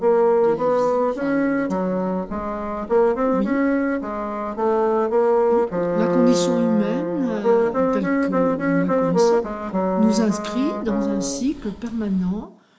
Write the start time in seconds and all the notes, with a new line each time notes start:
0.00 A#3
0.57 B3
1.15 C#4
1.69 F#3
2.30 G#3
2.88 A#3
3.15 C4
3.43 C#4
4.01 G#3
4.55 A3
5.09 A#3
5.70 F3
7.42 A#3
7.72 C4
8.01 C#4
8.31 C4
8.57 C#4
8.87 C4
9.13 A#3
9.43 G#3
9.72 F#3
10.27 G#3
10.85 C#3